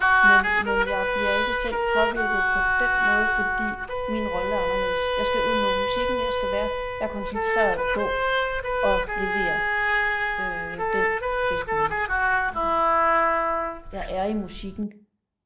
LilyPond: \new Staff \with { instrumentName = "oboe" } { \time 4/4 \tempo 4 = 139 fis'4 gis'8 ais'8 b'2 | ais'4 fis'2.~ | fis'4 b'2.~ | b'1~ |
b'4 a'4 b'8 c''4. | b'4 gis'2.~ | gis'4 a'4 b'4 a'8 gis'8 | fis'4 e'2. | }